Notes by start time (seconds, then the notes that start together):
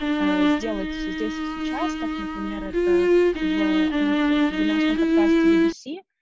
0.00 D4
0.60 D#4
2.73 F4
3.34 D#4
3.91 D4
4.51 D#4
4.96 E4